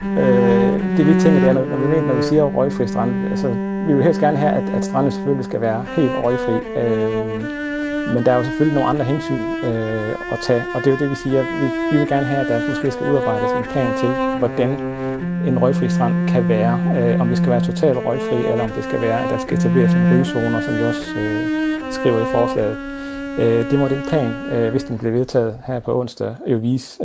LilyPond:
\new Staff \with { instrumentName = "cello" } { \time 4/4 \tempo 4 = 77 g4 fis4 d4 g4~ | g2.~ g8 c'8 | b8 a4 d'4 dis'4 e'8~ | e'8 f'2 e'4 d'8~ |
d'8 b4 c'4 c4 f8~ | f2. a4 | c'4 f4 d'4 dis'4 | c'4 cis'2. | }